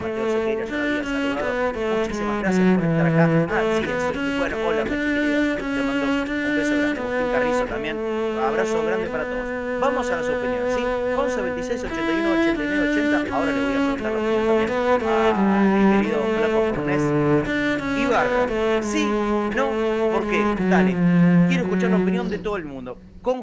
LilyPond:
\new Staff \with { instrumentName = "cello" } { \time 4/4 \tempo 4 = 86 a4 d'8 cis'8 b8 a8 gis8 fis8 | e4 a8 b8 cis'8 a8 d'4 | cis'4 d'4 b4 a4~ | a4 b2.~ |
b4 e'4 d'4 cis'4 | a4 b8 a8 g4 a4 | d4 d'8 cis'8 b8 a8 gis4 | a4 gis8 fis8 f4 fis4 | }